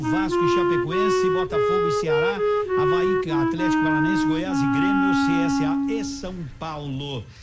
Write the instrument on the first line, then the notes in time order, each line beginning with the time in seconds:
clarinet
0.00 D#4
0.28 F4
0.87 F#4
1.49 G#4
2.04 A#4
2.35 G#4
2.65 F#4
3.25 E4
3.54 D#4
4.43 C#4